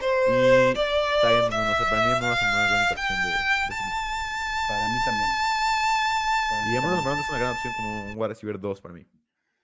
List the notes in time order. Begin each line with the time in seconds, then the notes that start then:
0.00 C5
0.74 D5
1.51 E5
2.21 F5
2.96 G5
3.70 A5